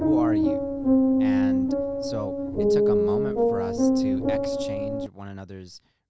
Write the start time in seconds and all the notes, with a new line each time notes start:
0.00 D#4
0.43 C#4
0.84 C4
1.68 C#4
2.56 G#3
3.35 A#3
3.78 C4
4.23 C#4